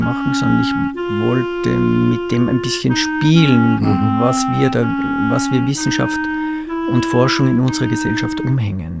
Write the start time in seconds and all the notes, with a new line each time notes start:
0.00 C#4
0.94 F4
2.87 D#4
3.32 C#4
3.81 C4
4.77 C#4
5.73 D#4
6.65 E4
7.65 D#4